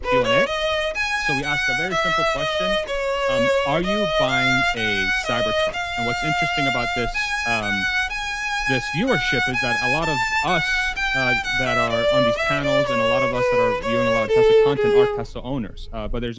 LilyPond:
\new Staff \with { instrumentName = "violin" } { \time 4/4 \tempo 4 = 126 b'8 cis''8 dis''4 gis''4 fis''4 | e''4 dis''4 cis''2 | dis''4 f''4 fis''4 dis''4 | f''2. gis''4 |
fis''4 gis''2 fis''4 | gis''4 a''4 fis''4 g''4 | fis''8 e''8 d''4 e''8 d''8 cis''4 | b'4 cis''4 a'4 gis'4 | }